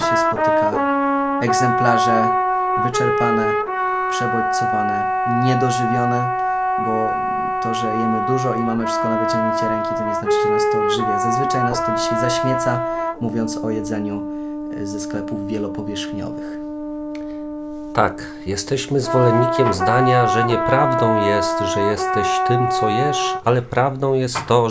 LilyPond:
\new Staff \with { instrumentName = "trombone" } { \time 4/4 \tempo 4 = 82 e'8 dis'8 cis'4 fis'2 | gis'4 fis'2.~ | fis'1 | e'2 gis'4 fis'4 |
e'2 d'2~ | d'1~ | d'2 e'4 fis'4 | e'2 fis'2 | }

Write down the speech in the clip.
się spotyka egzemplarze wyczerpane, przebodźcowane, niedożywione, bo to, że jemy dużo i mamy wszystko na wyciągnięcie ręki, to nie znaczy, że nas to odżywia. Zazwyczaj nas to dzisiaj zaśmieca, mówiąc o jedzeniu e, ze sklepów wielopowierzchniowych. Tak, jesteśmy zwolennikiem zdania, że nieprawdą jest, że jesteś tym, co jesz, ale prawdą jest to,